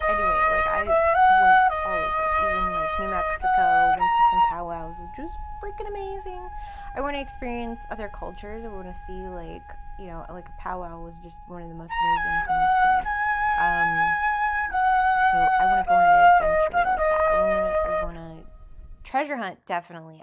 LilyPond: \new Staff \with { instrumentName = "flute" } { \time 4/4 \tempo 4 = 106 dis''4. e''8 fis''4 dis''4~ | dis''2 fis''4 ais''4 | gis''1~ | gis''1~ |
gis''1~ | gis''4 ais''8 gis''8 fis''4 gis''4~ | gis''2 fis''2 | f''4 dis''8 f''16 fis''16 dis''2 | }